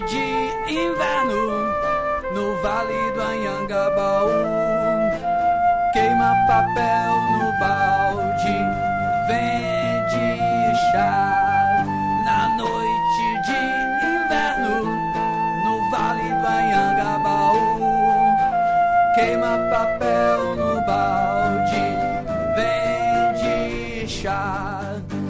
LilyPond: \new Staff \with { instrumentName = "flute" } { \time 4/4 \tempo 4 = 81 a'4 c''4 d''4 c''4~ | c''4 d''4 e''4 f''4 | g''4 a''4 g''4 f''4~ | f''4 e''4 f''4 g''4 |
a''4 ais''4 g''2 | a''2 g''4 a''4 | g''4 f''4 e''4 d''8 c''16 d''16 | f''2 e''4 f''8 e''8 | }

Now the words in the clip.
de inverno no vale do Anhangabaú. Queima papel no balde, vende chá na noite de inverno no vale do Anhangabaú. Queima papel no balde, vende chá